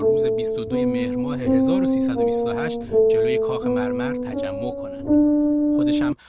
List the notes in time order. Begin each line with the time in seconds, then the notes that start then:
0.00 A3
0.70 B3
1.45 C4
2.15 A#3
2.91 A3
3.62 B3
4.32 C#4
5.06 D4